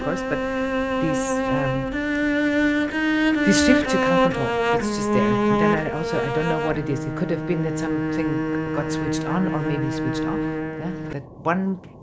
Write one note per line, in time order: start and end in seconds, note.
0.00 1.92 C4
1.92 2.89 D4
2.91 3.34 D#4
3.34 3.83 D4
3.85 4.31 C4
4.31 4.79 A#3
4.81 5.78 G#3
5.78 6.74 A#3
6.75 11.11 D#3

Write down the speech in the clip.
course, but these. Um, this shift you can't control that's just there and then i also i don't know what it is it could have been that something got switched on or maybe switched off yeah that one